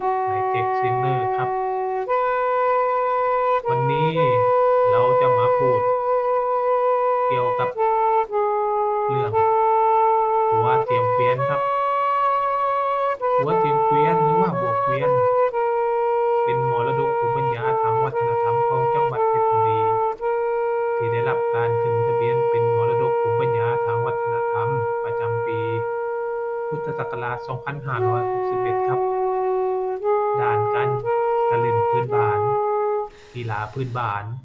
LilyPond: \new Staff \with { instrumentName = "saxophone" } { \time 4/4 \tempo 4 = 58 fis'2 b'4. ais'8 | b'2.~ b'8 a'8 | gis'4 a'4. b'8 cis''4~ | cis''8. b'16 a'4 cis''8 b'8 ais'4~ |
ais'4 a'8 ais'4 a'4 ais'8~ | ais'1~ | ais'2. fis'4~ | fis'4 gis'4 ais'4 gis'4 | }